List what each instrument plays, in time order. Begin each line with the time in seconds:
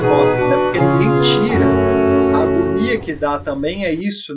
0.00 double bass B2, saxophone D#4, violin G#4, clarinet B4
0.37 saxophone D4, violin F#4
0.73 double bass C#3, saxophone C#4, violin F4, clarinet G#4
1.13 saxophone B3
1.49 double bass F#2, saxophone A3, violin C#4, clarinet F#4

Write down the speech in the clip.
costas, né? Porque ninguém tira. A agonia que dá também é isso,